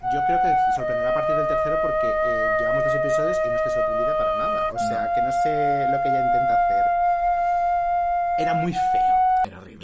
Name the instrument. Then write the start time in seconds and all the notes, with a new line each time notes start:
flute
0.00 F#5
0.78 D#5
4.73 F5
8.69 F#5